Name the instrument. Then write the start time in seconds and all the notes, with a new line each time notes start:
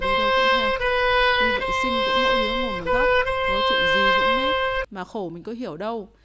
oboe
0.00 C5
0.79 B4
1.60 C5
2.85 B4
3.25 C5